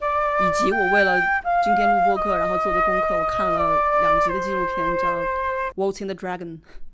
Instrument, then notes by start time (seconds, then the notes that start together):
flute
0.00 D5
0.70 G5
1.44 F5
2.15 D#5
3.58 D5
4.29 C5